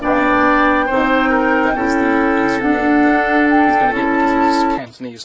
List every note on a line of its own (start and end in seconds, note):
0.00 0.89 B3
0.00 0.87 D4
0.00 0.86 D5
0.00 2.61 G5
0.86 1.74 C4
0.86 1.76 D#4
0.86 1.29 C5
1.29 1.73 A#4
1.74 2.61 C#4
1.74 2.61 E4
1.74 4.78 A4
2.61 3.92 D4
2.61 3.91 D4
2.61 3.47 F#5
3.49 3.93 G5
3.91 4.78 C#4
3.91 4.78 E4
3.91 4.78 A5